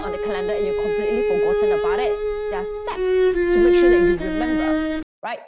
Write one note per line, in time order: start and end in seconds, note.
0.00 2.92 G#4
2.94 3.33 F#4
3.33 4.17 F4
4.19 5.02 D#4